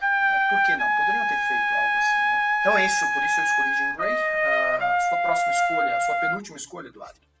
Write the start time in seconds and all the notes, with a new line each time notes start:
0.00 G5
0.78 G#5
3.98 D#5
4.80 F5